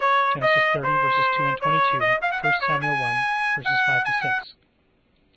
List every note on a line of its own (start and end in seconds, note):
0.00 0.40 C#5
0.41 0.81 D#5
0.83 1.60 C5
1.60 2.00 C#5
2.00 2.20 D#5
2.21 2.31 F5
2.31 2.41 F#5
2.43 2.60 F5
2.60 2.80 C#5
2.81 3.61 G#5
3.64 4.04 F#5
4.04 4.21 G#5
4.21 4.41 F#5